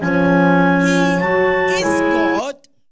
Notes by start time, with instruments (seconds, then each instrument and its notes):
0.00 double bass F3, clarinet C#4 G#5, horn C#5
1.19 double bass F#3, clarinet F#4 A5
1.80 double bass G#3, clarinet E4 G#5